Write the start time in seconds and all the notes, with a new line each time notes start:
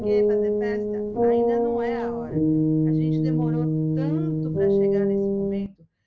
0.00 G#3
1.15 A#3
2.31 D#3
4.54 G3